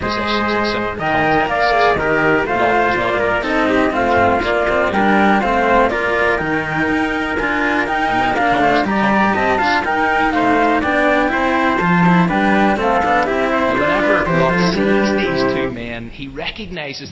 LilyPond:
<<
  \new Staff \with { instrumentName = "flute" } { \time 4/4 \tempo 4 = 122 dis''2 g''4 f''4 | dis''4 f''4 d''4 dis''4 | f''4 d''4 g''4 f''4 | d''4 g''2 gis''4 |
g''4 f''4 ais''4 a''4 | g''4 f''4 g''2 | a''4 g''4 f''4 e''4 | d''4 c''8 a'8 b'4 c''4 | }
  \new Staff \with { instrumentName = "trumpet" } { \time 4/4 c''2 dis''4 d''4 | ais'4 c''4. ais'8 a'8 g'8 | f'2 ais'4 c''4 | ais'1~ |
ais'4. c''8 d''4 dis''8 f''8 | ais'4 c''4 d''4 c''4~ | c''4 b'4 a'4 g'8 c''8~ | c''8 b'8 c''4 g'2 | }
  \new Staff \with { instrumentName = "cello" } { \time 4/4 gis'2 ais'4. gis'8 | g'4 f'2 dis'4 | c'4 ais8 c'8 d'4 c'4 | f'4 dis'2 f'4 |
dis'4 d'4 g'4. f'8 | dis'2 d'4 e'4 | f'8 e'8 d'4 c'8 d'8 e'4 | f'4 g'8 f'16 e'16 d'4 e'4 | }
  \new Staff \with { instrumentName = "cello" } { \time 4/4 gis2 dis4 ais4 | dis4 a4 ais4 c'4 | a4 ais4 g4 a4 | ais4 dis4 dis'4 d'4 |
dis'4 ais8 a8 g4 c'8 d'8 | dis'4 a4 b4 c'4 | f4 g4 a8 b8 c'4 | d'4 e8 f8 g4 c4 | }
>>